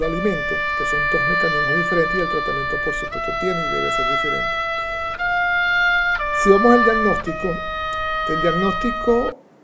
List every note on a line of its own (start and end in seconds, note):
0.01 3.10 D5
3.10 5.17 E5
5.17 6.18 F5
6.18 7.22 D5
7.25 9.32 D#5